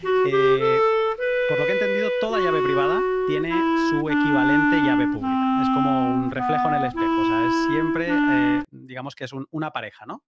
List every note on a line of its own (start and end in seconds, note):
0.03 0.30 F#4
0.30 0.58 G4
0.58 1.16 A4
1.18 2.29 B4
2.29 3.45 F#4
3.47 4.05 E4
4.05 5.19 D4
5.19 6.34 C4
6.35 6.93 B3
6.93 8.05 E4
8.05 8.63 D4